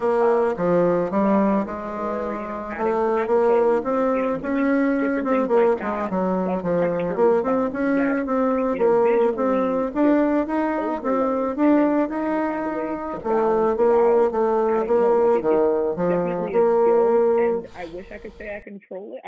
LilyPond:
\new Staff \with { instrumentName = "bassoon" } { \time 4/4 \tempo 4 = 109 ais4 f4 g4 gis4~ | gis4 a4 ais4 c'4 | cis'4. c'8 ais8 gis8 fis4 | f4 ais8 c'8 cis'4 c'4 |
ais4 c'4 d'4 dis'4 | c'4 d'4 dis'2 | a4 ais4 a4 ais4 | dis4 f4 ais2 | }